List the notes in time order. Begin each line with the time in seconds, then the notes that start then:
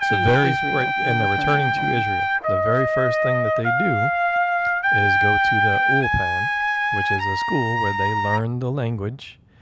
0.00 G5
2.43 D#5
3.63 F5
4.82 G5
6.02 G#5
7.19 A#5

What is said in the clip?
the very Israel, right, and they're returning to. Israel. The very first thing that they do is go to the Ulpan, which is a school where they learn the language